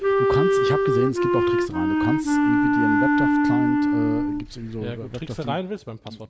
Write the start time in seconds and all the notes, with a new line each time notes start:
0.00 G4
1.12 F4
1.69 D#4
2.22 D4